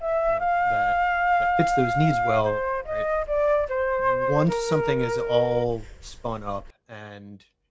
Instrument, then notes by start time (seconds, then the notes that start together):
flute
0.00 E5
0.39 F5
2.43 C5
2.85 D#5
3.27 D5
3.69 C5
4.47 A#4